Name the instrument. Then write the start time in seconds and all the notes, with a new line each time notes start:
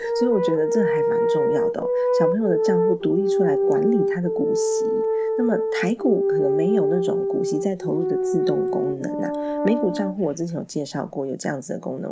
horn
0.00 A#4
0.30 B4
0.55 A#4
1.77 B4
2.38 A4
3.00 G4
4.22 A4
5.99 G4
7.79 F#4
8.98 D4